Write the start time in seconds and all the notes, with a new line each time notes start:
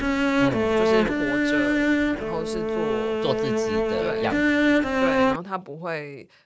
0.00 C#4
0.52 A3
1.08 D4
2.19 A3
4.31 D4
4.83 C4